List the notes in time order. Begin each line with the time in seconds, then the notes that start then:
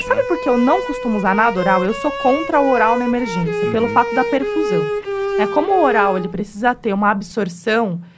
0.00 B4
1.24 A#4
1.56 C5
1.89 C#5
2.51 B4
3.18 A#4
3.45 G#4
3.77 A#4
4.39 G#4
5.04 G4
5.68 G#4